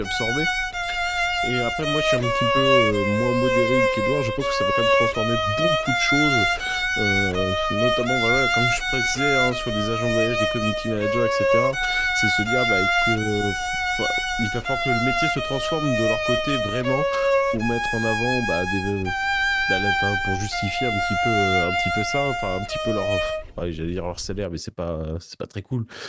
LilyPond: \new Staff \with { instrumentName = "violin" } { \time 4/4 \tempo 4 = 82 fis''4 f''4. dis''8 cis''4 | c''2 cis''4 dis''4 | f''4 fis''4 dis''4 f''4 | fis''8 f''8 dis''2 cis''4 |
fis''4 f''4 fis''2 | f''4 dis''2 cis''4 | gis''2 g''2 | f''2. dis''4 | }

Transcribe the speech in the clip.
absorber. Et après, moi, je suis un petit peu euh, moins modéré qu'Edouard. Je pense que ça va quand même transformer beaucoup de choses, euh, notamment, voilà, comme je précisais, hein, sur les agents de voyage, des community managers, etc. C'est se dire bah, il va falloir que le métier se transforme de leur côté vraiment pour mettre en avant bah, des, bah, pour justifier un petit peu, un petit peu ça, enfin un petit peu leur j'allais dire leur salaire, mais c'est pas, c'est pas très cool.